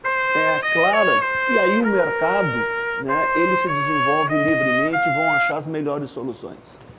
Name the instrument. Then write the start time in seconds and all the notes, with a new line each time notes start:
trumpet
0.03 C5
0.62 D#5
0.93 C#5
1.21 C5
1.83 A#4
3.08 C5
3.67 C#5
4.29 D#5
4.92 F5